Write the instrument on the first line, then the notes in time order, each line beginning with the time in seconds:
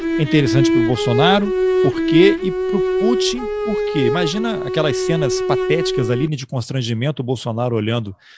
viola
0.00 E4
0.24 D#4
0.44 E4
0.93 G#4
1.43 F#4
1.93 E4
2.38 F#4
3.37 G#4
4.33 F#4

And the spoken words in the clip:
É interessante para o Bolsonaro, por quê? E para o Putin, por quê? Imagina aquelas cenas patéticas ali de constrangimento, o Bolsonaro olhando